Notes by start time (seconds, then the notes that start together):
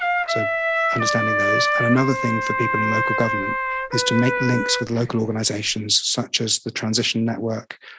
0.00 F5
0.27 E5
0.99 D5
1.96 C5
3.90 B4